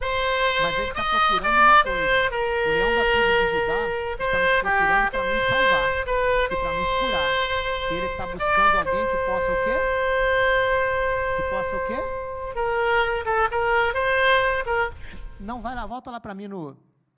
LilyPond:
\new Staff \with { instrumentName = "oboe" } { \time 4/4 \tempo 4 = 129 c''2 dis''4 d''4 | c''4 ais'2.~ | ais'4 c''4 g'4 c''4~ | c''4 b'4 c''2~ |
c''2 d''4 c''4~ | c''1~ | c''2. ais'4~ | ais'8 a'8 ais'4 c''4. ais'8 | }